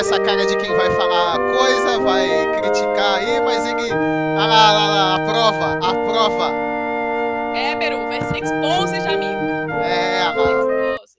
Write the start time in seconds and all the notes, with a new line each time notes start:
0.00 G3 G4 A#4 D#5
0.67 A3 F4 C5
1.29 B3 G4 D5
1.94 C4 D#4 D#5
2.28 A#3
2.57 G#3 C5 F5
3.23 A#3 D4 A#4
3.89 D#3 D#4 G5
5.82 A#3 D4 F5
8.40 D#3 D#4 G5
8.76 F3
9.06 G3
9.37 D#3
9.67 A#3 D4 F5
10.32 A3 C4 C5
10.68 D#5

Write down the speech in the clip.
essa cara de quem vai falar coisa, vai criticar aí, mas ele. Ah lá, lá, lá, aprova, aprova. É, Beru, vai ser exposed, amigo. É, ah lá.